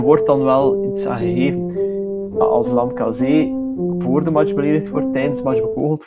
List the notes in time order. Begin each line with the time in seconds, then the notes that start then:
0.00 A3
0.59 G3
1.19 F3
1.74 G3
2.34 A3
2.63 B3
3.18 C4
3.76 F3
4.34 G3
4.92 C4
5.19 B3
5.48 A3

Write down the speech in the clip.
wordt dan wel iets aan gegeven. Als Lamkazee voor de match beledigd wordt, tijdens de match bekogeld